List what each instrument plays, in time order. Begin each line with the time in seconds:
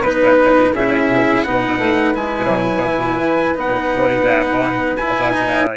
0.00 bassoon B3, cello D#4, trumpet B4, flute B4
0.73 bassoon C#4, cello E4, flute G#4, trumpet E5
1.43 bassoon B3, cello D#4, flute B4, trumpet F#5
1.78 bassoon A3
2.14 bassoon G#3, cello E4, trumpet G#5
2.48 bassoon F#3
2.83 bassoon E3
3.55 bassoon B3, cello D#4, trumpet F#5
4.96 bassoon E4, cello E4, trumpet G#5
5.30 bassoon D#4, cello D#4